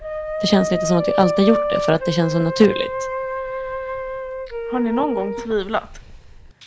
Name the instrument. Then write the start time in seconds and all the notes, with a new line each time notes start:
flute
0.00 D#5
0.98 D5
2.00 C5
4.50 A#4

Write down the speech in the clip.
Det känns lite som att vi alltid har gjort det för att det känns så naturligt. Har ni någon gång tvivlat?